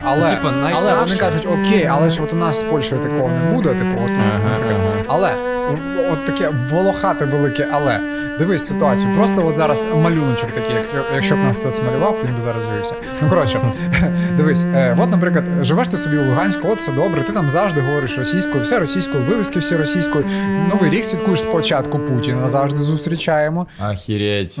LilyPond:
\new Staff \with { instrumentName = "cello" } { \time 4/4 \tempo 4 = 83 d'8 cis'8 b8 a8 g8 e8 a4 | d8 e8 fis8 g8 a4 b4 | cis'4 d'2. | g4 a4 ais8 a8 ais8 g8 |
a4 ais4 c'4 f4~ | f2 d'4 e'4 | f'4 d'4 cis'4 d'4 | g4 a4 d2 | }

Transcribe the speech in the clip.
Але, Ну, типа, навіть але вони кажуть, окей, але ж от у нас з Польщею такого не буде, типу, от тут, Ага, наприклад. ага. Але от таке волохате велике, але дивись ситуацію. Просто от зараз малюночок такий, якщо, якщо б нас хтось малював, він би зараз з'явився. Ну коротше, дивись, е, от, наприклад, живеш ти собі в Луганську, от все добре, ти там завжди говориш російською, все російською, вивіски всі російською. Новий рік святкуєш спочатку Путіна, завжди зустрічаємо. Охереть.